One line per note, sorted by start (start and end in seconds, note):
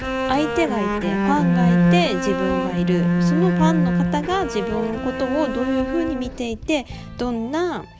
0.00 0.33 C4
0.33 0.67 A#3
0.67 1.01 G#3
1.02 1.36 G3
1.38 2.03 F3
2.03 2.70 C4
2.70 4.23 F3
4.26 4.93 A#3
4.93 6.30 C4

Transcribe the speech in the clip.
相手がいてファンがいて自分がいる。そのファンの方が自分のことをどういうふうに見ていてどんな